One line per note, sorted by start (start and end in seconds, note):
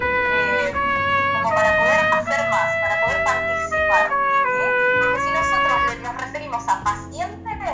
0.00 0.71 B4
0.73 1.47 C#5
1.49 2.24 D#5
2.26 3.70 E5
3.70 4.07 D#5
4.09 4.44 C#5
4.44 5.15 B4
5.15 5.90 C#5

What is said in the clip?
Eh, como para poder hacer más, para poder participar. Porque si nosotros nos referimos a paciente,